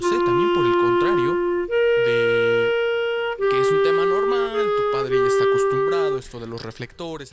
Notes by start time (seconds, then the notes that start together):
0.00 F4
1.68 A#4
3.38 G4
4.50 G#4
5.07 G4